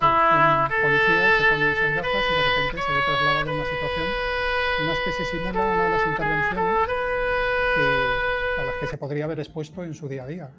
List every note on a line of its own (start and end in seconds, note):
0.00 0.69 E4
0.69 2.02 A4
2.02 2.71 B4
2.76 3.45 C#5
3.46 5.53 B4
5.54 6.19 A4
6.19 6.54 G#4
6.56 6.87 A4
6.87 8.93 B4